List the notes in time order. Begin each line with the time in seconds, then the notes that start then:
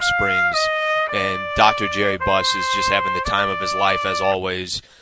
0.00 F5
0.53 D#5
1.08 D5
2.20 C5
3.24 D5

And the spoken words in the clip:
Springs, and Dr. Jerry Buss is just having the time of his life as always.